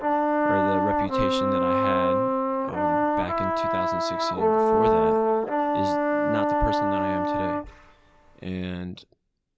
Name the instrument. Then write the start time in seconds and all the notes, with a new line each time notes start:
trombone
0.00 D4
1.09 C4
2.73 D4
3.27 E4
4.38 A3
5.47 D4